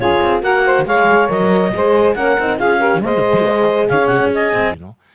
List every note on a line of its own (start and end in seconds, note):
0.00 0.20 C#4
0.00 0.42 F4
0.00 0.42 G#4
0.00 0.40 C#5
0.21 0.42 C4
0.42 0.85 A#3
0.42 0.86 F#4
0.42 0.63 A#4
0.42 0.86 F#5
0.65 0.86 C5
0.85 1.28 G#3
0.85 1.28 G#4
0.85 1.72 C#5
0.85 1.29 F5
1.28 1.72 F#3
1.28 1.71 A#4
1.28 2.14 D#5
1.74 2.15 G#3
1.74 2.16 G#4
1.74 2.16 C5
2.14 2.36 A#3
2.14 2.38 C#4
2.14 2.58 A#4
2.14 2.57 F#5
2.38 2.59 C4
2.38 2.59 D#4
2.58 3.02 C#4
2.58 2.79 F4
2.58 2.79 G#4
2.58 3.02 F5
2.79 3.01 G4
2.79 3.00 A#4
3.02 3.88 G#3
3.02 4.74 G#4
3.02 3.88 C5
3.02 3.89 D#5
3.88 4.53 C#4
3.88 4.32 C#5
3.88 4.06 F5
4.06 4.28 F#5
4.33 4.74 D#5
4.33 4.74 G#5
4.53 4.74 C4